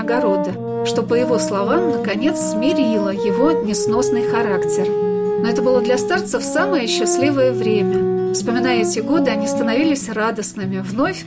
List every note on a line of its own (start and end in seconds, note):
0.00 0.51 D4
0.51 1.04 A#3
1.05 1.55 D#4
1.55 2.08 A#3
2.10 3.14 D#4
3.14 3.65 A#4
3.65 6.28 G#4
6.31 6.83 C#4
6.83 7.35 F4
7.37 8.43 F#4
8.44 8.95 F4
8.95 10.00 C#4